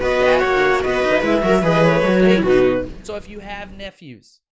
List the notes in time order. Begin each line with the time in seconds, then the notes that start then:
0.00 B3 F#4 B4 D#5
0.37 C#5 F#5
0.43 A#3
0.82 B3 B4 D#5
1.03 D#4
1.21 G#3 E4 E5
1.42 F#3 F#4 A#4
1.61 E3 G#4 B4 D#5
1.83 C#5
2.02 F#3 F#4
2.25 A#4
2.36 E4 F#4
2.44 B2 D#4 B4